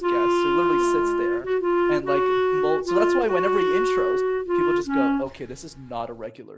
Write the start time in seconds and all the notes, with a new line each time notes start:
0.00 F4
1.42 F#4
1.60 F4
2.03 F#4
2.83 F4
3.25 F#4
4.45 F4
4.83 C#4